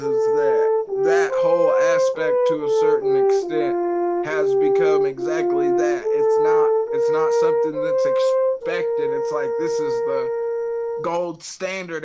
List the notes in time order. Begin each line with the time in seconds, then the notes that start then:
0.00 A4
0.88 G4
1.29 C5
2.15 B4
2.59 A4
3.01 G4
3.42 F4
4.28 G4
5.17 F4
6.01 A4
6.87 A#4
7.73 C5
8.61 A#4